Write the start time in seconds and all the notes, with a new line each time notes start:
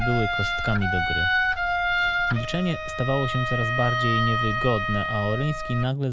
0.00 F5
0.80 F#5
1.55 F5
2.35 D#5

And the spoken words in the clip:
były kostkami do gry. Milczenie stawało się coraz bardziej niewygodne, a Oryński nagle